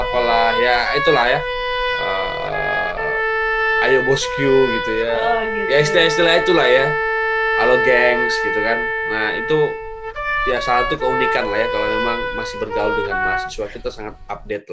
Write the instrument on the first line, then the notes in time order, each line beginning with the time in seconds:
oboe
0.00 B4
0.84 C#5
1.25 B4
2.51 G#4
2.96 A4
4.21 B4
5.07 A4
10.14 D5
10.54 C#5
10.99 A4
11.39 B4
12.69 A#4
13.09 F#4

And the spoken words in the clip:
apalah ya itulah ya. Uh, ayo bosku gitu ya. Oh, gitu. Ya istilah-istilah itulah ya. Halo gengs gitu kan. Nah, itu ya salah satu keunikan lah ya kalau memang masih bergaul dengan mahasiswa kita sangat update